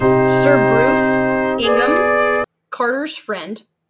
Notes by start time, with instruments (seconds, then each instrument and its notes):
0.00 tuba C3, trombone D#4, horn G4, trumpet C5
0.82 tuba C4
1.62 tuba B3, trombone G#4, horn D5, trumpet D5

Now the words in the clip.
Sir Bruce Ingham, Carter's friend,